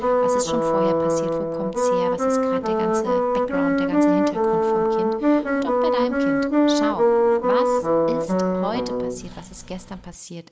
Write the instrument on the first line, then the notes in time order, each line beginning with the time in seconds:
bassoon
0.00 B3
0.45 E3
1.73 B3
2.18 C4
2.62 A3
3.04 B3
3.48 C#4
3.90 D4
4.34 A3
5.20 D4
5.44 C#4
5.65 B3
6.09 C#4
6.50 D4
6.97 A#3
7.40 B3
7.82 E3
8.28 F#3
8.71 B2